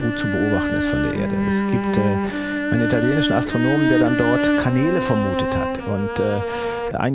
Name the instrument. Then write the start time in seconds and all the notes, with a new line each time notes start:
cello
0.00 D4
1.14 G3
2.30 D4
3.49 D#4
4.05 D4
4.63 C4
5.78 A#3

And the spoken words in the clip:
gut zu beobachten ist von der Erde. Es gibt äh, einen italienischen Astronomen, der dann dort Kanäle vermutet hat. Und äh, ein